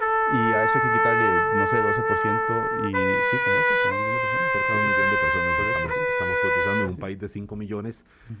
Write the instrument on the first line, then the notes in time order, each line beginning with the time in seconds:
trumpet
0.00 A4
2.93 B4
3.91 C5
5.89 B4